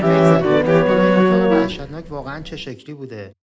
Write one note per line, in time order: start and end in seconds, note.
0.00 0.43 E3
0.00 0.42 C#4
0.00 0.40 G4
0.00 0.42 E5
0.40 0.64 D3
0.40 1.25 B3
0.40 0.60 F#4
0.40 0.63 D5
0.64 0.85 E3
0.64 0.86 G4
0.64 1.70 C#5
0.87 1.69 F#3
0.87 1.49 F#4
1.28 1.69 A#3
1.49 1.69 E4